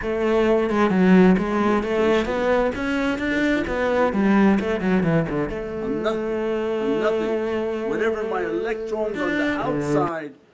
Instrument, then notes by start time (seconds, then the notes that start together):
cello
0.01 A3
0.70 G#3
0.90 F#3
1.38 G#3
1.83 A3
2.25 B3
2.75 C#4
3.18 D4
3.67 B3
4.12 G3
4.59 A3
4.80 F#3
5.03 E3
5.29 D3
5.49 A3
9.14 D4
9.61 D3